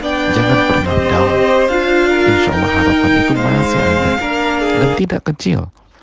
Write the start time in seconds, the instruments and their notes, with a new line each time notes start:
0.00 cello B3, viola D4, violin D5 G5
0.83 cello C4, viola G4, violin C5 D#5
1.67 cello D4, viola F4, violin F5
2.08 violin A#4
2.51 viola D#4, cello D#4, violin G5
3.35 cello G#3, violin C5 F5
3.97 viola C4
4.20 cello A#3, viola D4, violin A#4
4.60 violin G#4